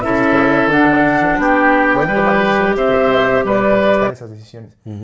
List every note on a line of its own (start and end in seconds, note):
0.00 0.70 C#4
0.00 0.71 E4
0.00 1.39 A4
0.00 0.68 E5
0.70 1.38 D4
0.70 2.09 D4
0.70 1.39 F#5
1.38 2.06 B3
1.38 2.07 G4
1.38 2.76 G5
2.07 2.75 G3
2.07 4.10 G4
2.07 2.75 B4
2.76 3.44 C4
2.76 3.44 C5
2.76 3.44 E5
3.44 4.10 G3
3.44 4.10 B4
3.44 4.10 D5